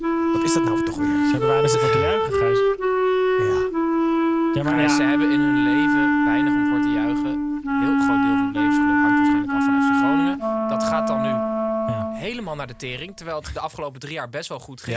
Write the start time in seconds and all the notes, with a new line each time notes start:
0.00 E4
0.94 D4
1.38 A4
2.29 G4
2.78 F#4
3.70 E4
4.61 D4
7.62 C#4
8.53 D4
9.44 C#4
10.38 A3